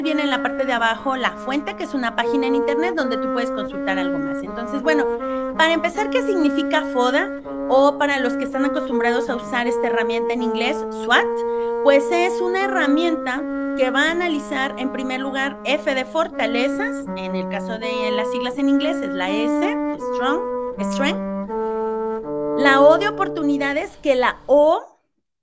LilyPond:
\new Staff \with { instrumentName = "bassoon" } { \time 4/4 \tempo 4 = 81 cis'4 gis2 ais4 | c'4 cis'4 gis8 ais8 c'8 gis8 | cis'2 cis4 cis'8 c'8 | ais8 gis8 ais4 a4 ais4~ |
ais4 c'4 cis'4 gis4~ | gis2 cis'4 fis4 | b4 cis'4 d'4 b4 | g4 a4 d2 | }